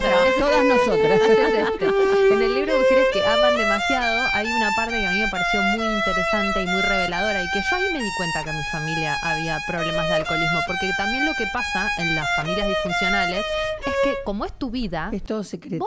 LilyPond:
\new Staff \with { instrumentName = "violin" } { \time 4/4 \tempo 4 = 135 c''4 b'4 a'2 | g'2 c''4 d''4 | e''8 f''8 g''4 a''4 g''4 | f''4 e''2 f''4 |
g''2 ais''4 gis''4~ | gis''2 dis''4 f''4 | g''2 gis''4 g''8 f''8 | dis''4 f''4 dis''4 cis''4 | }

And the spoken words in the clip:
Todas este. nosotras. Este es este. En el libro Mujeres que aman demasiado hay una parte que a mí me pareció muy interesante y muy reveladora y que yo ahí me di cuenta que en mi familia había problemas de alcoholismo, porque también lo que pasa en las familias disfuncionales es que como es tu vida, Es todo secreto.